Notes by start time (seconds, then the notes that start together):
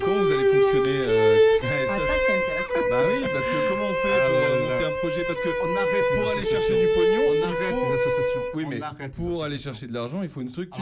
0.00 G4
1.06 A4
1.61 C5
2.68 B4
3.22 C5
5.34 B4
6.43 A4
7.49 B4